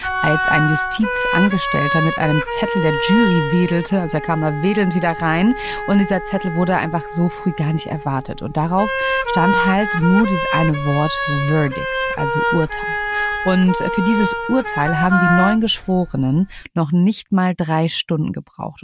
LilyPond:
\new Staff \with { instrumentName = "oboe" } { \time 4/4 \tempo 4 = 123 fis'2 b'4 cis''4~ | cis''8 b'8 ais'2. | gis'1~ | gis'1~ |
gis'2 c''4 ais'4 | gis'8 ais'8 c''4 cis''2 | c''4 ais'4 gis'2 | ais'2 gis'8 fis'8 f'4 | }